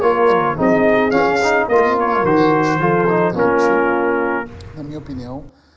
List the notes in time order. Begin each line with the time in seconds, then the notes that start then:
0.00 A#3 F4 A#4 C#5
0.56 C4 D#4 G#4 D#5
1.11 C#4 F5
1.42 D#4
1.68 A#3 F4 A#4 D#5
1.99 C#5
2.23 D#3 F#4 C5
2.79 F3 F4 A4
3.08 D#4
3.34 A#3 C#4 F4 A#4